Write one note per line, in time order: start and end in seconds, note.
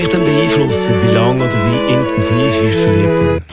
0.00 0.68 A3
0.00 0.66 E4
0.00 1.37 A4
0.00 0.67 C#5
0.66 1.36 F#3
0.66 1.35 F#4
0.66 1.37 D5
1.37 2.05 G#3
1.37 3.38 E4
1.37 2.39 B4
1.37 1.72 E5
1.72 2.02 D5
2.02 2.71 A3
2.02 2.70 C#5
2.39 3.05 A4
2.71 3.38 E3
2.71 3.38 B4
3.05 3.38 G#4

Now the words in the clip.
ich dann beeinflussen, wie lange oder wie intensiv ich verliebt bin?